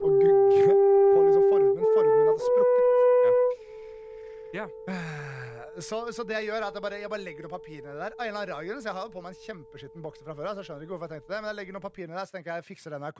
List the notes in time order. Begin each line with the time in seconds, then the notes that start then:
0.00 G4
1.78 A4
2.39 B4
3.57 A4